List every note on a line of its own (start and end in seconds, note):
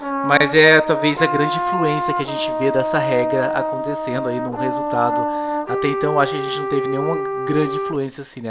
0.00 0.57 C#4
0.58 1.15 D#4
1.16 2.25 F4
2.25 4.51 D#4
4.55 5.67 D4
5.67 7.93 G4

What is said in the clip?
Mas é talvez a grande influência que a gente vê dessa regra acontecendo aí num resultado. Até então, acho que a gente não teve nenhuma grande influência assim, né?